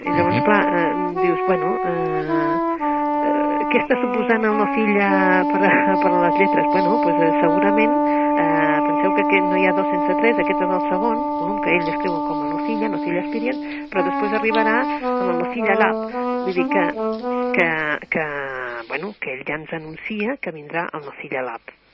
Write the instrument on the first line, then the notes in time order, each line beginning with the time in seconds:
saxophone
0.03 D4
1.12 F#4
2.24 E4
2.77 D4
3.88 B3
4.45 C#4
5.03 D4
13.90 C#4
14.46 D4
14.99 B3
15.55 A3
16.11 B3
16.55 C4
16.67 D4
16.93 A3
17.19 B3